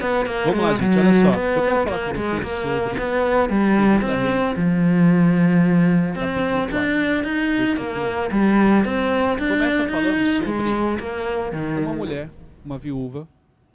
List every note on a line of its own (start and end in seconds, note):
0.00 0.26 B3
0.26 0.52 A#3
0.52 0.79 G#3
0.80 1.33 F#3
1.33 1.87 B3
1.87 2.14 A#3
2.15 2.42 G#3
2.42 2.95 A#3
2.97 3.49 B3
3.49 4.01 G3
4.01 4.55 C4
4.56 6.15 F3
6.15 6.68 C4
6.71 7.24 D4
7.24 7.77 D#4
7.77 8.30 A#3
8.31 8.84 G3
8.84 9.38 C4
9.38 9.88 D4
9.88 10.41 D#4
10.45 10.98 G#3
10.99 11.52 A#3
11.52 12.06 D#3